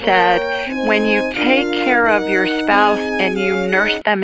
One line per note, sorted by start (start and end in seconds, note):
0.00 0.65 A#3
0.00 0.67 A#4
0.00 0.67 C#5
0.00 0.69 G5
0.65 1.32 C4
0.65 1.35 D#4
0.65 1.35 C5
0.65 1.33 G#5
1.33 2.02 D4
1.33 2.01 F4
1.33 2.69 A#4
1.33 2.00 F5
2.01 3.34 D#4
2.01 2.69 D#4
2.01 2.70 F#5
2.69 3.35 C4
2.69 4.02 G#4
2.69 3.35 G#5
3.35 4.02 C#4
3.35 3.70 C#4
3.35 3.67 F5
3.67 4.02 D#4
3.67 4.01 F#5